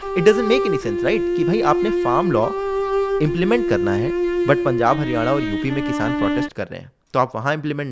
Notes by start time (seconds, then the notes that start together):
0.00 G4
0.83 F4
2.41 G4
3.26 F4
4.85 D#4
5.68 D4